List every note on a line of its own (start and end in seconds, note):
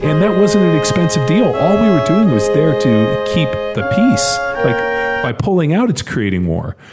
0.00 1.51 G#3
0.00 4.54 G#4
0.00 1.52 C5
0.00 1.52 D#5
1.52 2.30 C#4
1.52 2.28 C#5
1.52 2.24 E5
2.24 3.76 C5
2.24 3.76 D#5
2.31 3.81 G#3
3.76 4.55 C#4
3.76 5.28 C#5
3.76 4.54 F5
4.54 5.29 A#3
4.54 5.29 A#4
4.54 5.29 G5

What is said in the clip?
And that wasn't an expensive deal. All we were doing was there to keep the peace. Like by pulling out, it's creating war.